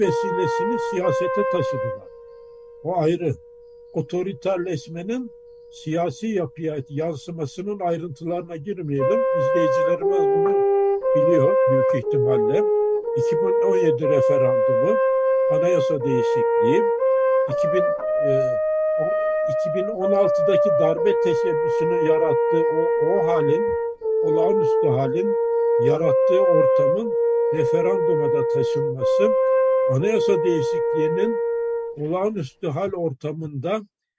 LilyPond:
\new Staff \with { instrumentName = "horn" } { \time 4/4 \tempo 4 = 60 ais'4 c''4 ais'2~ | ais'1~ | ais'4 c''4 g'4 c''4 | gis'4 ais'4 c''2 |
ais'4 c''8 d''8 dis''2 | d''4 ais'2. | a'4 ais'4 c''4 ais'4~ | ais'4 c''4 ais'2 | }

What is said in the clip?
vesilesini siyasete taşıdılar. O ayrı. Otoriterleşmenin siyasi yapıya yansımasının ayrıntılarına girmeyelim. İzleyicilerimiz bunu biliyor büyük ihtimalle. 2017 referandumu, anayasa değişikliği, 2000, e, 2016'daki darbe teşebbüsünün yarattığı o, o halin, olağanüstü halin yarattığı ortamın referanduma da taşınması, anayasa değişikliğinin olağanüstü hal ortamında